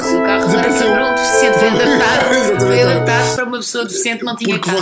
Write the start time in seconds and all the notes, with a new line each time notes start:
0.00 C4 E4 A4 E5
0.47 F#5
0.86 B3 B4 G5
1.30 A3 C5
1.68 B3 A4 F#5
2.14 C5
2.54 B2 D#4 B4
2.98 A4